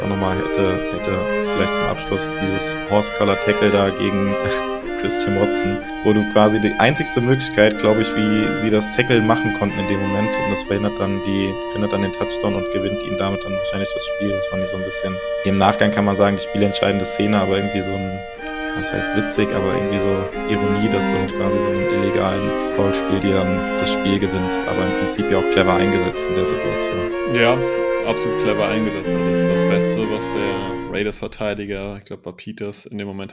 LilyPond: <<
  \new Staff \with { instrumentName = "violin" } { \time 4/4 \tempo 4 = 62 dis''4. f''8 g''4 f''4 | dis''4 f''4 g''2 | f''4 g''4 a''4 ais''4~ | ais''4 d''2.~ |
d''4 f''2 g''4 | dis''4 f''4 c''4 dis''4 | f''4 fis''4 f''4 dis''4 | cis''8 c''8 cis''4 c''4 ais'4 | }
  \new Staff \with { instrumentName = "violin" } { \time 4/4 ais'4 c''8 d''8 dis''4 d''4 | c''4 ais'2.~ | ais'2 c''4 d''4~ | d''1~ |
d''2. dis''4 | g'4 gis'8 ais'8 c''4 g'4 | c''4 ais'4 gis'8 ais'8 c''4 | ais'2 a'4 f'4 | }
  \new Staff \with { instrumentName = "viola" } { \time 4/4 g'4 gis'4 ais'4. gis'8 | g'4 f'4 dis'2 | ais4 dis'2 f'4~ | f'2 ais'2~ |
ais'1 | c''4 c'4 f'4 dis'8 cis'8 | c'4 cis'8 dis'8 f'4 fis'8 f'8~ | f'4 fis'8 dis'8 c'8 cis'16 dis'16 cis'4 | }
  \new Staff \with { instrumentName = "cello" } { \time 4/4 dis'4 gis4 dis4 ais4 | c'4 d'4 dis'2 | d'4 dis'4 c'4 ais4~ | ais1~ |
ais2. dis'8 d'8 | c'8 ais8 gis8 g8 gis8 ais8 c'8 ais8 | gis4 ais8 c'8 cis'4 a4 | ais4 dis4 f4 ais,4 | }
>>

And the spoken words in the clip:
auch noch mal hätte, hätte vielleicht zum Abschluss dieses Horse-Color-Tackle da gegen Christian Watson, wo du quasi die einzigste Möglichkeit, glaube ich, wie sie das Tackle machen konnten in dem Moment und das verhindert dann die, findet dann den Touchdown und gewinnt ihn damit dann wahrscheinlich das Spiel. Das fand ich so ein bisschen, im Nachgang kann man sagen, die spielentscheidende Szene, aber irgendwie so ein was heißt witzig, aber irgendwie so Ironie, dass du mit quasi so einem illegalen Foulspiel dir dann das Spiel gewinnst, aber im Prinzip ja auch clever eingesetzt in der Situation. Ja, absolut clever eingesetzt. Also es war das Beste, was der Raiders-Verteidiger, ich glaube, war Peters, in dem Moment